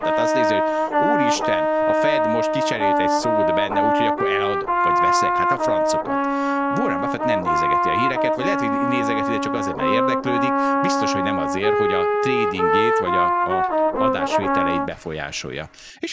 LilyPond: \new Staff \with { instrumentName = "trombone" } { \time 4/4 \tempo 4 = 129 dis'2 d'4 dis'4~ | dis'2 d'4 dis'4 | d'4 g'4 f'2 | dis'4 cis'2~ cis'8 dis'8 |
f'4. dis'8 cis'2~ | cis'4 c'4 cis'2~ | cis'4 gis'2 a'4 | f'4 fis'8 dis'8 c'8 cis'16 dis'16 cis'4 | }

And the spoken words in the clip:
Tehát azt nézi, hogy úristen, a Fed most kicserélt egy szót benne, úgyhogy akkor eladok, vagy veszek, hát a francokat. Warren Buffett nem nézegeti a híreket, vagy lehet, hogy nézegeti, de csak azért, mert érdeklődik, biztos, hogy nem azért, hogy a tradingét, vagy a, a adásvételeit befolyásolja. És